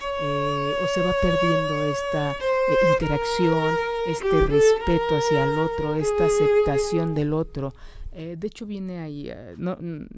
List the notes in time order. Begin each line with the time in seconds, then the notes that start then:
0.00 C#5
2.40 C5
3.00 A#4
4.22 G4
4.50 A4
4.80 A#4
5.98 G#4